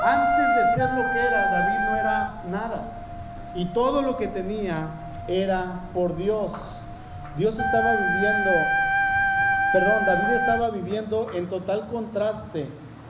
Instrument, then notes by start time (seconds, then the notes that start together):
flute
0.00 F5
0.78 G5
2.28 F5
7.56 G5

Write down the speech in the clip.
Antes de ser lo que era, David no era nada. Y todo lo que tenía era por Dios. Dios estaba viviendo, perdón, David estaba viviendo en total contraste